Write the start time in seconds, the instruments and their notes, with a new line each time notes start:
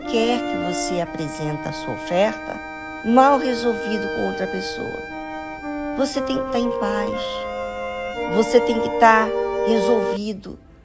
0.00 bassoon D4, horn F4, saxophone A#4, violin F5
1.02 horn D#4, bassoon D#4, violin G5
3.06 bassoon D#3
5.08 bassoon D#4
5.61 bassoon D4
6.12 bassoon C4, saxophone C5
6.61 bassoon A#3
7.11 bassoon G#3, violin F5
8.13 bassoon A#3, horn D4, saxophone A#4
9.16 horn G4, violin D5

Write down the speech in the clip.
quer que você apresente a sua oferta mal resolvido com outra pessoa. Você tem que estar em paz. Você tem que estar resolvido.